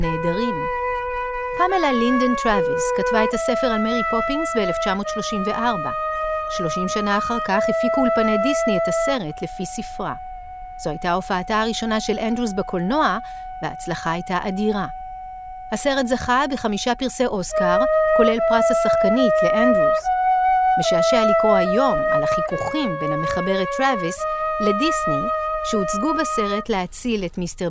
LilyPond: \new Staff \with { instrumentName = "flute" } { \time 4/4 \tempo 4 = 72 b'2 cis''4 b'4 | e''2 dis''2~ | dis''4 e''2 fis''4~ | fis''1~ |
fis''1~ | fis''4 dis''4 e''4 dis''4 | fis''4 e''4 dis''4 cis''4~ | cis''4 dis''2. | }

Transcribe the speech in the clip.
נהדרים. פמלה לינדן טראביס כתבה את הספר על מרי פופינס ב-1934. 30 שנה אחר כך הפיקו אולפני דיסני את הסרט לפי ספרה. זו הייתה הופעתה הראשונה של אנדרוס בקולנוע, וההצלחה הייתה אדירה. הסרט זכה בחמישה פרסי אוסקר, כולל פרס השחקנית לאנדרוס. משעשע לקרוא היום על החיכוכים בין המחברת טראביס לדיסני, שהוצגו בסרט להציל את מיסטר